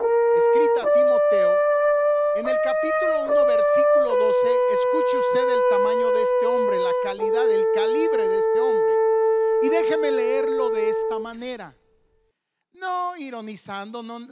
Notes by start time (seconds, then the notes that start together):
0.00 A#4
0.83 D5
2.45 D#5
3.28 D5
4.09 B4
7.18 A4